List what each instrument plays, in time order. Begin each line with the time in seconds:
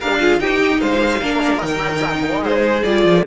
0.00 cello D4, viola G4, violin A#4 F5
0.20 viola F4, violin G#4
0.39 cello D#4, viola D#4, violin G4 G5
0.80 cello G#3, violin C5 F5
1.20 cello A#3, viola D4, violin A#4
1.61 cello D#3, viola D#4, violin G5
2.42 cello G#3, violin G#4 C5
2.83 cello G3, viola F4, violin D5
3.04 cello F3